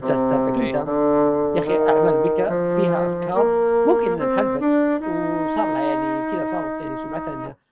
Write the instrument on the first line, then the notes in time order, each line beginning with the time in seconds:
bassoon
0.01 C3
0.85 D3
1.64 D#3
2.48 F3
3.34 A#3
4.18 C4
4.60 D4
5.00 D#4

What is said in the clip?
جالس أتابع إيه. قدام. يا أخي اعمال ميكا فيها أفكار ممكن إنها انحلبت وصار لها يعني كذا صارت يعني سمعتها إنها